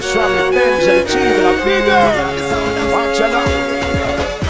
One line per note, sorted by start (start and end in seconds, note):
0.00 0.53 A#3
0.00 0.78 F#4
0.00 0.53 C#5
0.00 0.51 F#5
0.51 0.80 B3
0.51 1.05 B4
0.51 1.05 G#5
0.78 1.05 C#4
0.78 1.04 F4
1.05 1.59 D#4
1.05 1.58 F#4
1.05 1.56 A#4
1.05 2.12 F#5
1.56 4.26 G#4
1.56 2.10 C5
1.62 2.13 G#3
2.13 4.26 C#4
2.13 4.26 C#5
2.13 4.26 F5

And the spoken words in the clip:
Swami Benz and the team and a big we are